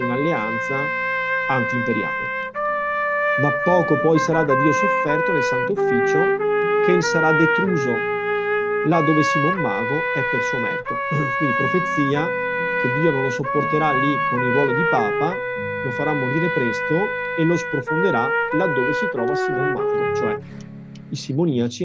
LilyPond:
\new Staff \with { instrumentName = "trumpet" } { \time 4/4 \tempo 4 = 94 c''1 | d''2~ d''8 c''16 b'16 c''4 | b'4 g'4 gis'4 ais'4 | gis'2 cis''4 b'4~ |
b'4 cis''2 b'4~ | b'4 cis''4. b'8 ais'8 gis'8 | b'1 | ais'4 b'4 fis'4 gis'4 | }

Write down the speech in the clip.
un'alleanza anti-imperiale. Ma poco poi sarà da Dio sofferto nel Santo Ufficio che il sarà detruso là dove Simon Mago è per suo merito. Quindi profezia che Dio non lo sopporterà lì con il ruolo di papa, lo farà morire presto e lo sprofonderà laddove si trova Simon Mago, cioè i simoniaci